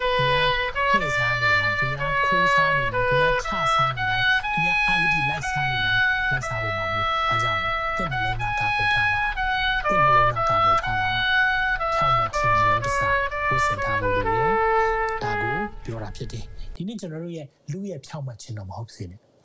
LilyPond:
\new Staff \with { instrumentName = "oboe" } { \time 4/4 \tempo 4 = 122 b'4. cis''8 d''2 | cis''2 b'4 e''4 | fis''4 gis''2 fis''4~ | fis''4 e''2.~ |
e''8 fis''8 gis''2 fis''4 | d''4 e''4 fis''2 | e''4 d''4 cis''4 d''4 | cis''8 b'8 a'2 gis'4 | }